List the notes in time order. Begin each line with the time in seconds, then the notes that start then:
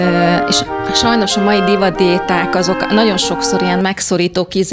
0.00 D4 F4 A#4 F5
0.32 G#4
0.64 D#4 G4 A#4 G5
1.28 G#3 G#4 C5 F5
1.78 D#5
1.92 D#4 G4 A#4 G5
2.24 C#4 F4
2.56 C4 D#4 C5 G#5
3.17 A#3 C#4 A#4 G5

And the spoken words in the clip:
és sajnos a mai divatdiéták azok nagyon sokszor ilyen megszorító,